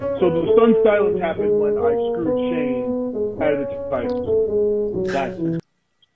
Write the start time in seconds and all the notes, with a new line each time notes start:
0.00 C#4
0.20 B3
0.46 A3
0.90 G#3
1.11 F#3
1.37 G#3
1.79 A#3
2.25 B3
3.13 G#3
3.38 C#4
4.02 B3
4.26 A3
4.47 G#3
4.94 F#3
5.37 E3